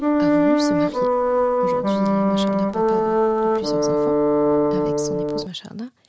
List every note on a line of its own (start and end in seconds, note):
0.00 0.91 D4
0.93 1.82 B3
1.82 2.72 G3
2.72 3.61 A3
3.61 5.43 D3